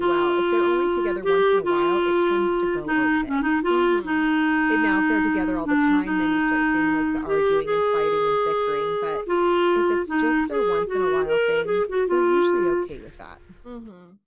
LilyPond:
\new Staff \with { instrumentName = "clarinet" } { \time 4/4 \tempo 4 = 149 f'2. g'4 | f'2. dis'4 | cis'8 dis'8 f'4 dis'2~ | dis'2 d'4 dis'4~ |
dis'2 g'4 gis'4~ | gis'2. f'4~ | f'4 dis'4 gis'4 fis'4 | ais'4 gis'8 fis'8 f'2 | }